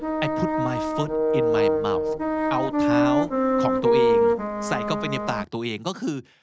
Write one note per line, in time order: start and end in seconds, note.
0.00 1.07 D#4
1.07 2.16 D#3
2.18 2.71 D#4
2.71 3.26 D4
3.29 3.82 C4
3.82 4.36 A#3
4.37 5.44 G#3